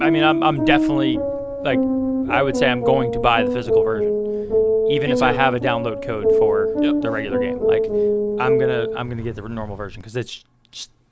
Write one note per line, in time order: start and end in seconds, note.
0.00 0.56 E4
0.57 1.13 D#4
1.14 1.70 C#4
1.70 2.26 C4
2.29 2.53 C#4
2.53 2.81 B3
2.81 3.35 A#3
3.35 3.63 B3
3.67 3.93 A3
3.93 4.49 G#3
4.50 5.05 A3
5.05 5.60 B3
5.60 6.17 C#4
6.22 6.75 A3
6.75 7.00 D4
7.00 7.28 C#4
7.31 7.59 B3
7.60 7.88 A3
7.88 8.43 G#3
8.43 8.99 A3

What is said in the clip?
I mean, I'm. I'm definitely like. I would say I'm going to buy the physical version, even Me if I have a download code for Yep. the regular game. Like, I'm gonna. I'm gonna get the normal version because it's just